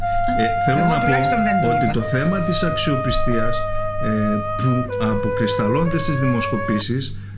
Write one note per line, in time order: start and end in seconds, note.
0.00 1.94 F5
1.98 4.88 D#5
4.88 5.84 B4
5.84 6.81 C#5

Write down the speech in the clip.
Ε, θέλω να πω ότι το θέμα της αξιοπιστίας ε, που αποκρισταλώνεται στις δημοσκοπήσεις